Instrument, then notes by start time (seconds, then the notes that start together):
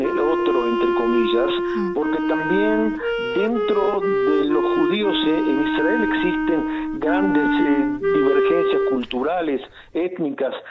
clarinet
0.00 F4
1.97 D#4
2.99 A#4
3.51 G#4
3.98 G4
4.46 F4
5.00 D#4
7.00 D4
8.00 G4